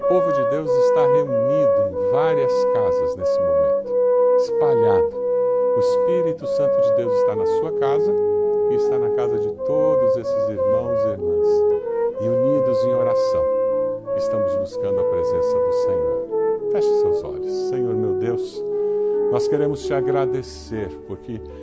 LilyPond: \new Staff \with { instrumentName = "horn" } { \time 4/4 \tempo 4 = 94 cis''4 b'4 cis''4 b'4~ | b'4 cis''4 b'4 ais'4 | b'2 cis''4 b'8 a'8 | gis'2. c''4 |
cis''8 c''8 cis''8 gis'4 ais'8 c''4~ | c''2 cis''4 b'4~ | b'4. a'8 gis'4 fis'4~ | fis'4 gis'2 fis'4 | }